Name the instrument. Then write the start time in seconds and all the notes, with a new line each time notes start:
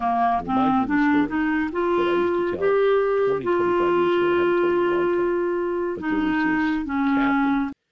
clarinet
0.00 A#3
0.45 C4
0.86 D4
1.27 D#4
1.72 F4
2.58 G4
3.42 F4
5.99 D#4
6.85 C#4